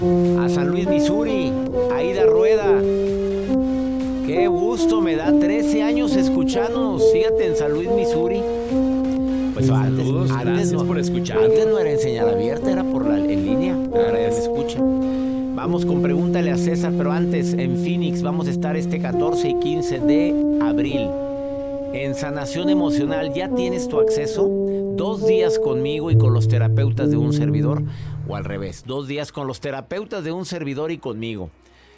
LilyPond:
\new Staff \with { instrumentName = "tuba" } { \time 4/4 \tempo 4 = 69 f4 d'8 c'8 b8 a8 g4 | c'4 f'8 e'8 d'4 c'8 ais16 c'16 | a4 ais4 c'4 c4 | f4 a4 ais8 c'8 d'8 c'8 |
ais4 c'4 f2~ | f2 f'4 d'4 | cis'2 d'8 cis'8 b8 a8 | g4 a4 a,4 d4 | }